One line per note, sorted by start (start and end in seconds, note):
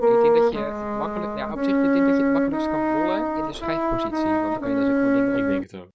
0.00 0.51 A#3
0.53 1.53 G#3
1.53 2.51 C#4
2.51 3.52 D#4
3.60 4.10 E4
4.10 4.60 D#4
4.60 5.62 C#4